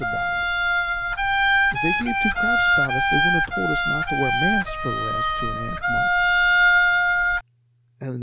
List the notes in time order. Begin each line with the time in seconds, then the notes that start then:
0.00 F5
1.16 G5
1.74 G#5
2.05 G5
2.35 F5
2.88 G5
3.50 F5
4.06 G5
4.65 D#5
5.81 F5